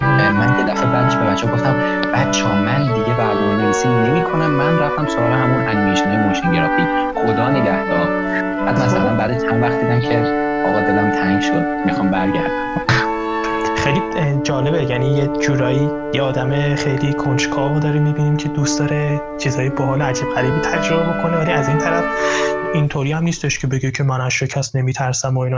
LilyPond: <<
  \new Staff \with { instrumentName = "flute" } { \time 4/4 \tempo 4 = 84 b'4 a'4 d''4 e''4~ | e''4 fis''4 d''4 e''4 | fis''4 g''4 fis''8 e''8 d''8 e''8~ | e''2 fis''2~ |
fis''4 gis''4 a''2 | fis''1~ | fis''1~ | fis''4 e''4. d''4. | }
  \new Staff \with { instrumentName = "oboe" } { \time 4/4 g'8 fis'8 e'4 a'4 b'4 | cis''2 b'4 a'4~ | a'4 g'4 a'2 | b'4 a'2.~ |
a'4 b'4 cis''2 | a'1~ | a'1 | b'2 a'2 | }
  \new Staff \with { instrumentName = "clarinet" } { \time 4/4 e'8 d'8 cis'4 d'2 | a'8 g'8 fis'2 e'4 | d'8 cis'8 d'4 cis'4 d'4~ | d'4 cis'4 d'2~ |
d'2 e'2 | d'1~ | d'1~ | d'2 cis'4 fis'4 | }
  \new Staff \with { instrumentName = "bassoon" } { \time 4/4 g2 fis4 g4 | a4 ais4 b4 cis'4 | d'4 b4 a8 g8 fis4 | g4 a4 d2 |
d'8 cis'8 b4 a2 | d1~ | d2 d'4. cis'8 | b8 a8 g4 a4 d4 | }
>>